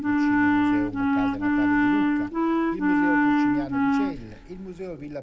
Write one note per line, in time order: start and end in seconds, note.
0.00 0.90 D4
0.90 1.36 C#4
1.37 2.29 D4
2.31 2.76 E4
2.76 3.66 D4
3.66 4.12 C#4